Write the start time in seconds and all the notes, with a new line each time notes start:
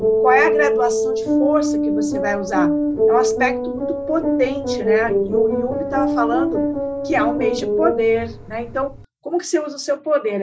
0.00 A3
1.25 D4
2.11 C#4
2.53 D4
2.97 A3
3.36 B3
3.78 C#4
4.23 D4
4.43 C#4
4.64 B3
4.83 A3
5.08 G3
5.30 A3
5.49 B3
5.71 C#4
5.93 D4
6.31 E4
6.54 D4
6.73 C#4
7.16 D4
7.39 B3
7.60 G#3
7.81 A#3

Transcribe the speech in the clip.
qual é a graduação de força que você vai usar? É um aspecto muito potente, né? E o Yubi estava falando que é um mês de poder, né? Então, como que você usa o seu poder?